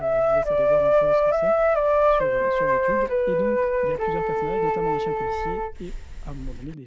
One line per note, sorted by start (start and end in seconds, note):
0.00 0.44 E5
0.44 1.31 D5
1.31 1.75 E5
1.75 2.19 D5
2.19 3.07 C5
3.08 3.97 B4
3.97 5.74 A4